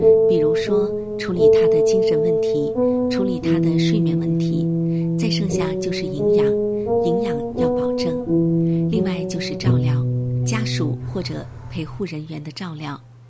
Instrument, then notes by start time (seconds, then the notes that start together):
tuba
0.00 A3
0.65 G#3
1.38 A3
2.75 B3
3.42 E3
5.51 F#3
6.17 G#3
6.86 A#3
7.57 B3
8.26 E3
8.94 F#3
9.64 B2